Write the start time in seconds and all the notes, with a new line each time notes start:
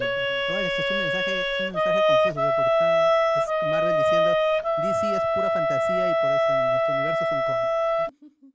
0.00 C#5
1.73 D#5
2.35 E5
3.46 D#5
4.63 E5